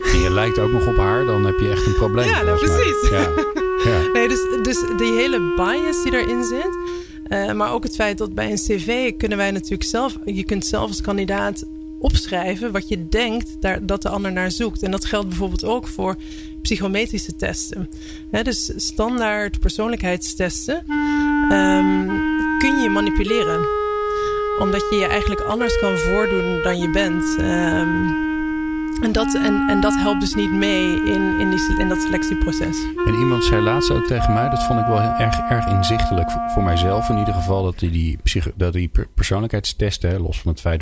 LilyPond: \new Staff \with { instrumentName = "clarinet" } { \time 4/4 \tempo 4 = 51 fis'2 gis'4 fis'4 | f'2 dis'2~ | dis'1~ | dis'1~ |
dis'4.~ dis'16 d'4 dis'4 gis'16~ | gis'4.~ gis'16 ais'4 dis'4~ dis'16~ | dis'8. cis'4 dis'2~ dis'16 | f'4 ais2. | }